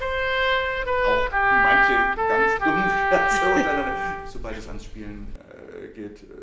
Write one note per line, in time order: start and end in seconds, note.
0.00 0.86 C5
0.86 1.29 B4
1.31 2.16 G4
2.16 2.59 A4
2.59 4.35 G4